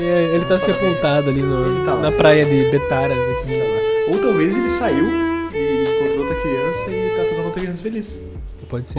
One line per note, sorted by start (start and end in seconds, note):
0.00 1.38 C#5
1.39 2.06 F#4
2.06 2.40 G#4
2.43 2.74 A4
2.74 3.43 B4
3.47 4.14 A4
4.14 4.48 G4
4.51 4.82 F4
4.82 5.51 E4
5.52 6.19 A4
6.19 6.88 B4
6.90 7.59 A4